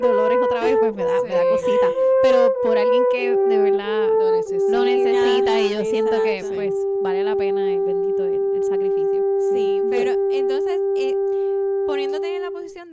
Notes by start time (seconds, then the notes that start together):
0.00 B4
0.60 A4
0.97 B4
1.30 C5
1.62 B4
1.94 C5
2.54 B4
3.17 G4
3.84 A4
4.45 G4
5.75 A4
6.39 G4